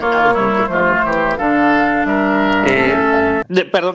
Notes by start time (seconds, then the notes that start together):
0.00 A#3 F4 C#5
0.33 G3 E4
0.66 F3 A3 F4 C5
1.04 E3 G4
1.36 D3 D4 A4 F5
2.04 G3 A#4 E5
2.76 A3 C#4 A4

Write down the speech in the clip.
acabes nunca Star Wars, por favor. Eh, perdón